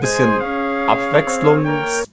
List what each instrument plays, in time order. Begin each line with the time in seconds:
0.00 bassoon G#3, clarinet G#4, flute C5, trumpet G#5
0.39 bassoon C#4, flute C#5, trumpet F5
1.24 bassoon C4
1.63 bassoon A#3, clarinet A#4, trumpet G5